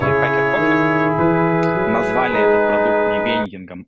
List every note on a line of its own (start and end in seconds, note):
0.00 0.57 C#3
0.00 2.27 E4
0.00 3.46 G#4
0.00 1.12 C#5
0.57 1.14 D#3
1.18 1.74 E3
1.18 3.46 B4
1.74 2.32 F#3
2.32 3.46 G#3
2.32 3.46 D#4